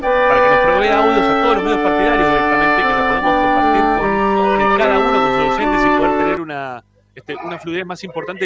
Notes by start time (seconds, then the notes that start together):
0.00 B3 B4 D5 G5
0.81 C#4 A4 E5
1.57 D4 D5 F#5
2.81 C4
3.19 B3 D4 G5
3.60 A3
3.99 G3 G4 A#5
4.42 B4
4.58 D5
4.78 C4 E5 A5
5.58 D4 F#4 D5
6.01 A4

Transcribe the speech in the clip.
para que nos provea audios a todos los medios partidarios directamente y que la podamos compartir con eh, cada uno con sus oyentes y poder tener una, este, una fluidez más importante